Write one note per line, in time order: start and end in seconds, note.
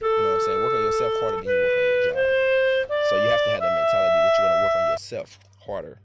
0.01 1.44 A4
1.44 2.14 B4
2.14 2.85 C5
2.88 3.59 D5
3.59 4.97 E5